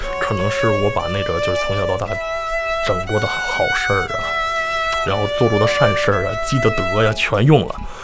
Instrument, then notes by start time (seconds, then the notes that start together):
violin
0.02 C#5
0.99 D5
2.07 E5
3.06 F#5
4.08 E5
5.08 D5
6.12 E5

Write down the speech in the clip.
可能是我把那个就是从小到大整过的好事儿啊，然后做过的善事儿啊，积的德呀，全用了。